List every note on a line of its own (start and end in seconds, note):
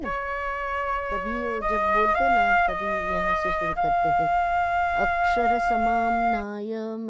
0.04 1.61 C#5
1.61 2.14 D#5
2.14 2.68 F5
2.68 3.75 D#5
3.75 6.43 F5